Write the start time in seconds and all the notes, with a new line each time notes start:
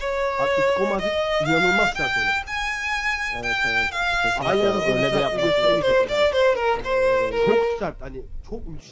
0.00 C#5
0.99 D#5
1.45 F5
1.94 G5
2.47 G#5
3.42 G5
3.91 F5
4.41 D#5
5.38 D5
5.82 C5
6.08 D5
6.32 C5
6.55 A#4
6.84 C5
7.31 A#4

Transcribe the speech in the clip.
Atletico Madrid inanılmaz sert oynadı. Evet evet. Kesinlikle bu öyle de sertliği gösteremeyecekler abi. Aynen öyle oldu. Çok sert hani çok müthiş